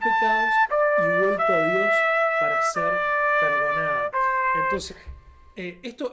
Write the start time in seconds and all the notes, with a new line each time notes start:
0.00 A5
0.70 D5
1.38 E5
2.74 D5
4.12 C5